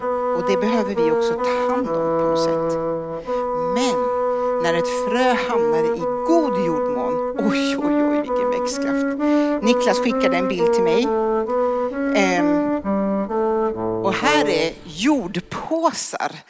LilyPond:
\new Staff \with { instrumentName = "bassoon" } { \time 4/4 \tempo 4 = 131 b2 ais4 b4 | e2. b4~ | b1 | ais4 b2. |
cis'4 d'4 b4 cis'4 | d'4 b4 c'4 ais4 | a4 b4 cis'4 d'4 | g4 a4 a,4 d4 | }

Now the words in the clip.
Och det behöver vi också ta hand om på något sätt. Men när ett frö hamnade i god jordmån, oj, oj, oj, vilken växtkraft. Niklas skickade en bild till mig. Ehm, och här är jordpåsar